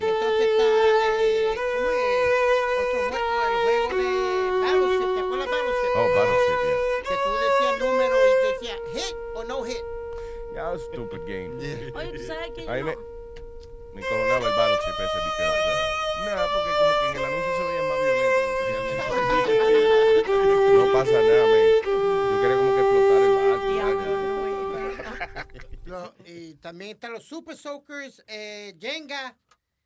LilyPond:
\new Staff \with { instrumentName = "violin" } { \time 4/4 \tempo 4 = 77 a'2 b'2 | ais'4 fis'2 b'4~ | b'4 cis''4 c''4 ais'4~ | ais'1~ |
ais'2 c''8 d''8 dis''4~ | dis''4 d''4 c''2~ | c''8 b'8 a'4 g'4 a'4 | g'1 | }